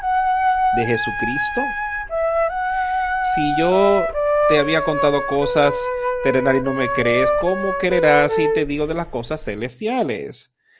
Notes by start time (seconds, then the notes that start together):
0.00 F#5
0.82 G#5
2.09 E5
2.49 F#5
3.71 E5
4.13 D5
4.55 C#5
5.39 B4
6.63 C#5
7.02 D5
7.44 C#5
7.88 B4
8.27 A4